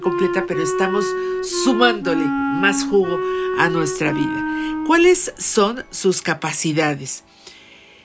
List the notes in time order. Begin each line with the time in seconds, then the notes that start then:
0.00 F4
0.48 F#4
1.48 F4
1.98 C#4
3.00 F#4
4.00 D#4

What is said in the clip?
completa, pero estamos sumándole más jugo a nuestra vida. ¿Cuáles son sus capacidades?